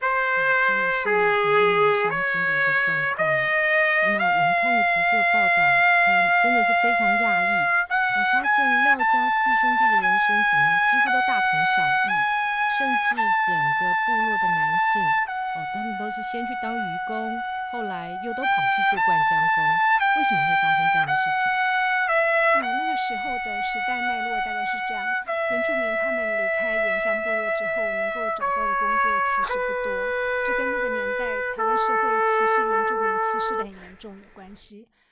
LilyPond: \new Staff \with { instrumentName = "trumpet" } { \time 4/4 \tempo 4 = 57 c''4 gis'4 cis''4 dis''4 | f''2.~ f''8 fis''8 | gis''8 a''4 gis''4 fis''4 gis''8~ | gis''8 a''2 fis''4.~ |
fis''4. g''8 a''4 g''4 | fis''4 e''8 fis''2~ fis''8 | e''2. cis''4 | b'2 a'2 | }